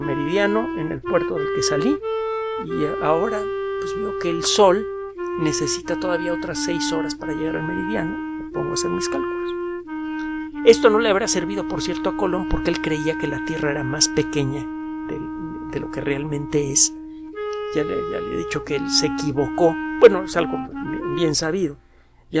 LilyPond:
\new Staff \with { instrumentName = "clarinet" } { \time 4/4 \tempo 4 = 90 e'4. f'8 g'4 a'4 | g'2.~ g'8. f'16~ | f'8. dis'4 d'4 dis'4~ dis'16~ | dis'8. f'2 dis'4 d'16~ |
d'8. dis'2.~ dis'16~ | dis'1~ | dis'2 gis'2 | cis'4 dis'4. c'8 cis'16 dis'16 f'8 | }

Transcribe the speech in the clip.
meridiano en el puerto del que salí y ahora pues veo que el sol necesita todavía otras seis horas para llegar al meridiano. Me pongo a hacer mis cálculos. Esto no le habrá servido, por cierto, a Colón porque él creía que la Tierra era más pequeña de, lo que realmente es. Ya le, he dicho que él se equivocó. Bueno, es algo bien sabido. Ya